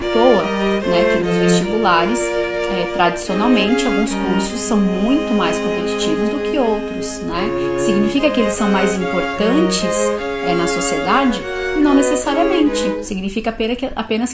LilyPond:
<<
  \new Staff \with { instrumentName = "violin" } { \time 4/4 \tempo 4 = 147 d''4 dis''4 c''4 dis''4 | d''1 | dis''4 f''4 dis''2~ | dis''1~ |
dis''2 cis''2 | dis''4 fis''4 f''4 dis''4~ | dis''4 f''2. | fis''4 dis''4 cis''4 b'4 | }
  \new Staff \with { instrumentName = "violin" } { \time 4/4 ais'2 c''4 a'4 | ais'1 | gis'2 ais'4 gis'4~ | gis'1~ |
gis'1 | c''4 dis''4 cis''2 | c''4 cis''2.~ | cis''4 b'4 gis'2 | }
  \new Staff \with { instrumentName = "viola" } { \time 4/4 f'4 g'4 f'2~ | f'1 | dis'4 cis'2 c'4~ | c'1~ |
c'2 f'2 | gis'2. ais'4 | gis'1 | fis'2 e'4 dis'4 | }
  \new Staff \with { instrumentName = "cello" } { \time 4/4 ais4 g4 a4 f4 | ais1 | c'4 cis'4 g4 gis4~ | gis1~ |
gis2 cis2 | gis4 c'4 cis'4 fis4 | gis4 cis'2~ cis'8 b8 | ais4 b4 cis'4 gis4 | }
>>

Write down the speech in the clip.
toa, né, que nos vestibulares é, tradicionalmente, alguns cursos são muito mais competitivos do que outros, né? Significa que eles são mais importantes é, na sociedade? Não necessariamente. Significa apenas